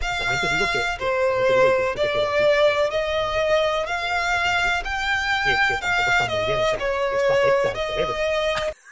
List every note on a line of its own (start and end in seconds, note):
0.01 0.98 F5
0.99 1.96 C5
1.96 2.90 D5
2.90 3.86 D#5
3.86 4.83 F5
4.84 5.81 G5
5.81 6.28 F5
6.28 6.76 D#5
6.79 7.74 C#5
7.74 8.71 D#5